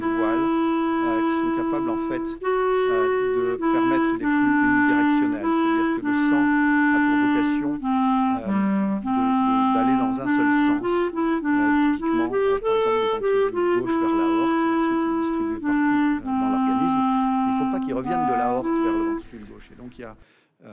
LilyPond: \new Staff \with { instrumentName = "clarinet" } { \time 4/4 \tempo 4 = 100 e'1 | fis'2 e'4 d'4~ | d'4 e'4 d'2~ | d'4 c'4 g4 c'4~ |
c'4 d'4 f'8 e'8 d'4 | e'8 g'8 a'4 g'8 f'8 e'4~ | e'2 d'4 c'4~ | c'2 b4 e'4 | }